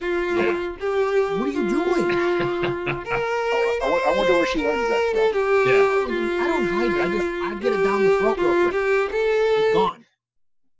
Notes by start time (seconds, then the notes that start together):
0.00 F4
0.79 G4
1.54 F4
3.04 A#4
3.80 C5
4.57 A#4
5.14 A4
5.33 G4
6.09 F4
7.61 G4
8.37 F4
8.71 G4
9.11 A4